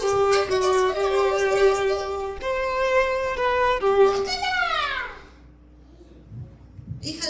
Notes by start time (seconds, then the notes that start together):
0.00 G4
0.48 F#4
0.95 G4
2.41 C5
3.36 B4
3.80 G4